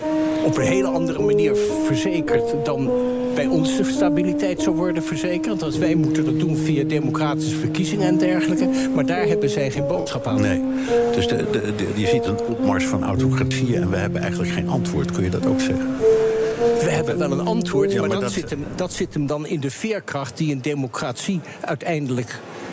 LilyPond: \new Staff \with { instrumentName = "tuba" } { \time 4/4 \tempo 4 = 105 dis'4 c'4 gis4 dis'4 | ais4 b4 c'4 d'4 | dis'2 dis2~ | dis2 dis'4 c'4 |
gis4 cis'4 c'4 ais4 | gis4 ais4 c'4 c4 | f2. c'4 | a4 ais4 f4 g4 | }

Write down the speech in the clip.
Op een hele andere manier verzekerd dan bij ons de stabiliteit zou worden verzekerd. Want wij moeten dat doen via democratische verkiezingen en dergelijke. Maar daar hebben zij geen boodschap aan. Nee. Dus de, de, de- je ziet een opmars van autocratieën en we hebben eigenlijk geen antwoord. Kun je dat ook zeggen? We hebben wel een antwoord, Ja, maar, maar dat, dat- zit hem, dat zit hem dan in de veerkracht die een democratie uiteindelijk